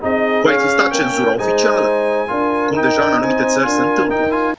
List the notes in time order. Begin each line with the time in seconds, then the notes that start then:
0.00 C4 D#4 G#4 D#5
0.45 C#4 F5
0.91 A#3 A#4 G5
1.36 G#3 D#4 C5 G#5
2.27 D4 F4 A#4
2.73 D#4 G5
2.97 D4
3.19 C4 C5 G#5
3.62 D4 F4 A#4
4.09 D#4 G5
4.30 F4 G#5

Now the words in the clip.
Va exista cenzura oficială, cum deja în anumite țări se întâmplă.